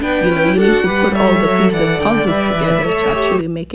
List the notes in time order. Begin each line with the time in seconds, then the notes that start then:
0.00 B3 D4 B4 G5
0.29 C#4 E4
0.55 D4 F#4 A4 F#5
0.84 G3 G4 B4
1.14 A4 C#5 E5
1.45 F#3
1.72 E3 D5 F#5
1.99 D3 G5
2.26 G3 B4 E5
2.54 E3
2.83 A3 A4 C#5
3.12 G4